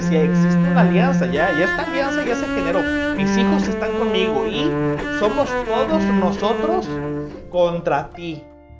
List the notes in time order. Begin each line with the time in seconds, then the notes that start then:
0.00 F3
1.35 F4
1.82 E4
2.04 D4
2.29 C#4
2.73 D4
3.16 G3
3.67 A3
4.52 D3
5.02 D4
5.26 C#4
5.46 B3
5.65 A3
5.90 G3
6.40 A3
6.83 D3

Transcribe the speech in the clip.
si existe una alianza, ya, ya esta alianza ya se generó. Mis hijos están conmigo y somos todos nosotros contra ti.